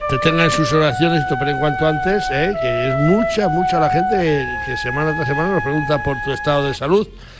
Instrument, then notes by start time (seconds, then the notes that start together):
flute
0.00 D5
0.87 F#5
2.52 E5
3.38 F#5
4.24 G#5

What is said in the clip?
te tengan sus oraciones y te operen cuanto antes, ¿eh? que es mucha, mucha la gente que, semana tras semana nos pregunta por tu estado de salud.